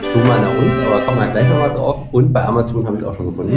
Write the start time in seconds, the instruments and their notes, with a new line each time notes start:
0.00 cello B3, viola D4, violin G4 D5
0.44 viola C4, cello C4, violin E5
1.34 cello B3, viola D4, violin D5